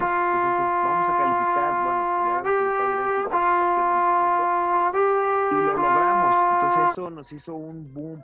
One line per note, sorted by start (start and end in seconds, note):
0.00 2.44 F4
2.44 3.27 G4
3.32 4.93 F4
4.93 5.75 G4
5.76 6.95 F4